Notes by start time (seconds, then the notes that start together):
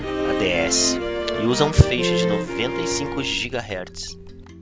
0.00 C4 D#4 G4 D#5
0.47 A3 C4 F4 F5
0.73 D#5
0.97 A#3 D5
1.23 A3
1.48 G3 A#4 D#5
1.73 D#3 G4 D5
1.95 F3 F4 A4 C5
2.23 D#4
2.45 A#2 C#4 F4 A#4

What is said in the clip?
ADS, e usa um feixe de 95 GHz.